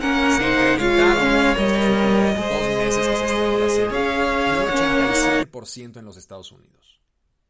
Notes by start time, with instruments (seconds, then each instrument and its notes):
0.00 cello A#3, viola C#4, violin A#4 F#5
0.40 viola D#4, violin C5
0.77 cello G#3, viola F4, violin C#5 F5
1.18 viola C#4
1.55 cello G3, viola A#4, violin D#5
2.36 cello G#3, viola G#4, violin C5
3.90 cello C#4, violin C#5 F5
4.65 cello A#3, viola C#4, violin F#5
5.09 viola D#4